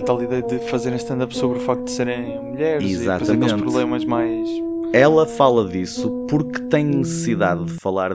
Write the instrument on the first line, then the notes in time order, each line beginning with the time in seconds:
tuba
0.00 B3
0.40 A#3
1.34 B3
2.24 C#4
3.19 D#4
4.12 E4
5.04 A#3
5.95 B3
6.88 E3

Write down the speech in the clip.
tal ideia de fazerem stand-up sobre o facto de serem mulheres e depois aqueles Exatamente. problemas mais. Ela fala disso porque tem necessidade de falar